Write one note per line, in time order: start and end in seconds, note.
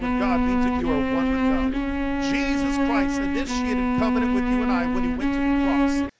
0.00 0.84 B3
0.84 1.71 C4
1.72 3.46 C#4
3.47 5.20 B3
5.20 6.07 C#4